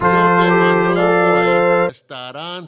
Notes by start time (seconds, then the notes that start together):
0.00 F3 F4 A4 C5
0.49 G4
0.95 A4 D5 F5
1.43 C5